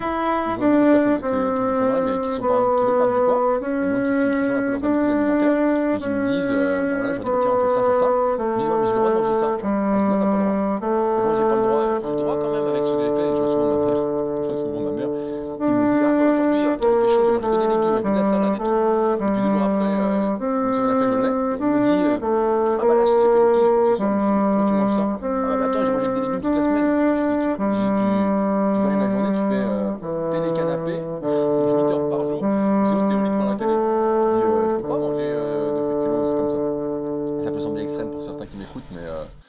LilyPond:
\new Staff \with { instrumentName = "bassoon" } { \time 4/4 \tempo 4 = 50 e'8 d'8 c'4 b4 cis'4 | d'4 cis'4 b4 a4 | g4 a4 d2~ | d4 d'4 ais8 a8 g8 a8 |
g4 c'4 d'8 a8 ais4 | g4 c'4 d'4 g4~ | g4 e4 d4 g4 | a4 d2. | }